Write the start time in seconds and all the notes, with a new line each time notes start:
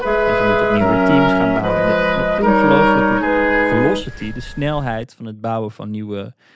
0.00 G#3 G#4 B4 E5
0.79 F#3 C#4 A#4
1.60 F3 G#3 B4 D#5
2.41 G3 D#4 A#4 C#5
3.20 G#3 G#4 B4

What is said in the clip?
Want je moet opnieuw weer teams gaan bouwen. En de, de ongelooflijke velocity, de snelheid van het bouwen van nieuwe